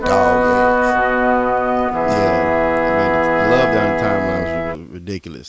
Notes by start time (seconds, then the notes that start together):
0.00 B3 F#4 D#5
0.93 B2
1.91 E3 G#4 E5